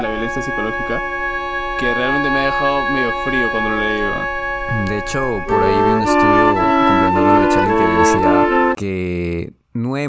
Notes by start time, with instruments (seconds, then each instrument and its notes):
0.00 bassoon C#4, clarinet F4, oboe C#5, flute G#5
5.45 bassoon A3, clarinet G4, flute A5
6.02 bassoon D4, clarinet F4, oboe D5
6.55 bassoon C#4, clarinet E4, oboe E5
7.12 bassoon D4, clarinet F4, oboe A4
7.40 oboe B4
7.64 bassoon A3, clarinet E4, oboe C#5
8.20 bassoon D4, clarinet F4, oboe A4
8.48 bassoon C4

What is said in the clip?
la violencia psicológica, que realmente me ha dejado medio frío cuando lo leí. De hecho, por ahí vi un estudio complementando lo de Charlie que decía que nueve